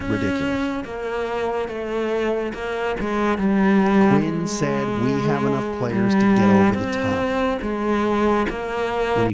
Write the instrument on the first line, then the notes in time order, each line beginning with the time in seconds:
cello
0.00 C#4
0.84 A#3
1.68 A3
2.54 A#3
3.00 G#3
3.38 G3
4.20 G#3
5.92 G3
6.73 C4
7.61 G#3
8.49 A#3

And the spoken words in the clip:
ridiculous. Quinn said we have enough players to get over the top. When he